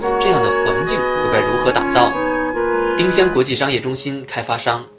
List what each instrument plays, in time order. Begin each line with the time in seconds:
0.00 bassoon A#3, clarinet F#4, oboe C#5, flute F#5
0.43 flute G#5
0.85 bassoon B3, oboe D#5
1.67 bassoon C#4, clarinet F4, oboe C#5
2.11 bassoon B3, clarinet D#4
2.52 bassoon A#3, clarinet F4, oboe B4
2.96 bassoon G#3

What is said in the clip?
这样的环境又该如何打造呢？丁香国际商业中心开发商。